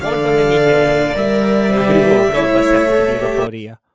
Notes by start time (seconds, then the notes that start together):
0.00 D3 A4 D5 F5
1.13 G3 A#4 E5
1.74 G4
2.32 A3 E4 C#5
2.88 A4
3.19 G4